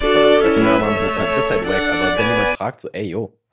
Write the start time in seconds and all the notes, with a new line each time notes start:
0.00 D4 F#4 A4 D5
0.39 C#4 E4 E5
0.62 B4
0.80 A3 A4 C#5
1.64 D4 D5 F#5
2.16 B3 B4 G#5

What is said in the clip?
zu verlangen. Weißt du, ja, man, was sagen? Das ist halt wack. Aber wenn jemand fragt, so, ey, yo,